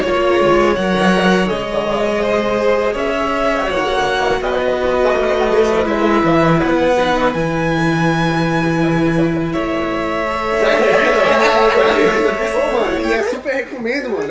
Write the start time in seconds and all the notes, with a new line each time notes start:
0.00 A#3 F4 C#5
0.40 G#3
0.75 F#3 A#4 F#5
1.45 G#3 G#4 D#5
2.22 C5
2.93 C#4 C#5 E5
3.69 A#3 F#4 F#5
4.41 B3 B4 D#5
5.16 A3
5.84 G#3 E4 E5
6.24 E3
6.63 B3 F#5
6.98 D#4
7.32 E3 E4 G#5
9.52 A3 C#5 E5
10.27 A4
12.80 E4 F#5
13.03 G5